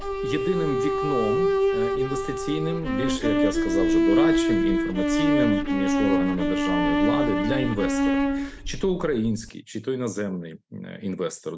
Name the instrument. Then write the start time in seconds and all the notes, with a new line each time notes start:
viola
0.00 G4
2.83 C4
3.22 D4
3.53 E4
4.94 D4
5.66 C#4
6.38 D4
7.77 C#4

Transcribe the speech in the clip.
єдиним вікном е, інвестиційним, більше як я сказав, вже дорадчим, інформаційним між органами державної влади для інвестора, чи то український, чи то іноземний е, інвестор.